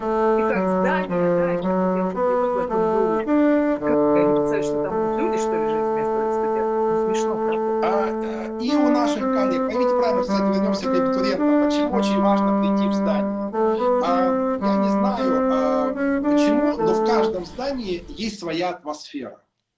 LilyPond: \new Staff \with { instrumentName = "bassoon" } { \time 4/4 \tempo 4 = 111 a4 fis4 f4 fis4 | b4 a4 d'4 d4~ | d4 a2.~ | a1 |
d'4 c'4 b4 g4 | c'4 d'4 g2~ | g4 a8 b8 c'4 g4 | c'4. cis'8 d'4 a4 | }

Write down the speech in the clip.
и как здание, да, и как вот я уже привыкла к МГУ, и как я не представляю, что там будут люди, что ли, жить вместо студентов. Ну, смешно, правда? А, э, и у наших коллег, поймите правильно, кстати, вернемся к абитуриентам, почему очень важно прийти в здание. А, я не знаю, а, почему, но в каждом здании есть своя атмосфера.